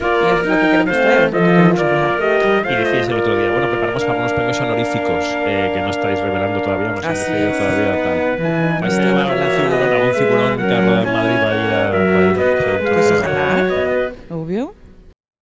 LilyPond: <<
  \new Staff \with { instrumentName = "trumpet" } { \time 4/4 \tempo 4 = 136 d''4 g''4 f''4 dis''4 | d''4 dis''4 f''8 dis''8 d''4~ | d''4 f''2.~ | f''1 |
fis''2. gis''4 | fis''4 e''4 dis''4 e''4 | fis''4 gis''4 fis''4 e''4 | dis''4 f''4 fis''4 dis''4 | }
  \new Staff \with { instrumentName = "clarinet" } { \time 4/4 ais'2 c''4 a'4 | ais'2 c''4 ais'4~ | ais'1~ | ais'1 |
b'1 | ais'4 cis''4 b'2 | ais'4 cis''2 ais'4 | b'2 cis''4. b'8 | }
  \new Staff \with { instrumentName = "horn" } { \time 4/4 f'4 dis'4 c'4 f'4~ | f'4 g'4 f'2~ | f'4 d'2.~ | d'1 |
dis'2. e'8 dis'8 | cis'4 fis'2 gis'4 | cis'4 e'4 cis'4 fis'4~ | fis'4 gis'4 fis'2 | }
  \new Staff \with { instrumentName = "cello" } { \time 4/4 ais4 dis'4 a4 f4 | ais4 a8 g8 a4 ais4~ | ais1~ | ais1 |
dis'4 cis'4 b4 e4 | fis4 ais4 b4 gis4 | fis4 cis'4 ais4 fis4 | b8 ais8 gis4 ais8 fis8 b4 | }
>>